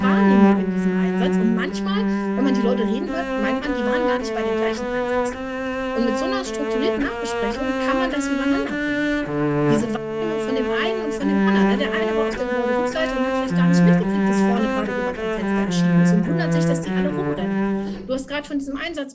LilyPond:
\new Staff \with { instrumentName = "cello" } { \time 4/4 \tempo 4 = 107 g4 fis2 g4~ | g4. c'4 b4 a8~ | a8 b4 c'2 a8~ | a8 ais4 c'4 cis'4 d'8~ |
d'8 d4 a2~ a8 | g4 a4 b4 c'4 | f4 g4 c'8 b8 a8 g8 | f4 e4 fis8 d8 g4 | }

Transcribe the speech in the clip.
Wahrnehmung in diesem Einsatz und manchmal, wenn man die Leute reden hört, meint man, die waren gar nicht bei dem gleichen Einsatz. Und mit so einer strukturierten Nachbesprechung kann man das übereinander bringen. Mhm. Diese von dem einen und von dem anderen. Ne? Der eine war auf der Gebäuderückseite und hat vielleicht gar nicht mitgekriegt, dass vorne gerade jemand am Fenster erschienen ist und wundert sich, dass die alle rumrennen. Du hast gerade von diesem Einsatz